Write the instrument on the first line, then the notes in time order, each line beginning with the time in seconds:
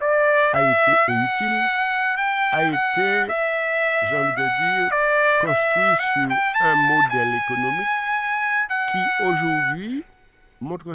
trumpet
0.00 D5
0.54 E5
1.08 F#5
2.16 G5
2.72 F#5
3.28 E5
4.36 F#5
4.91 D5
5.46 E5
5.99 F#5
6.29 G5
6.54 A5
7.09 G#5
8.69 F#5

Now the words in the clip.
a été et utile, a été, j'ai envie de dire, construit sur un modèle économique qui aujourd'hui montre